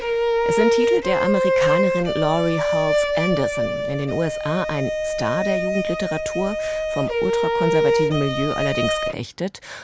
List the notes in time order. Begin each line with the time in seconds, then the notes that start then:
0.00 A#4
1.03 C5
2.05 D5
4.07 D#5
7.09 A#4
8.10 D#5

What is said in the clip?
Es sind Titel der Amerikanerin Laurie Halls Anderson, in den USA ein Star der Jugendliteratur, vom ultrakonservativen Milieu allerdings geächtet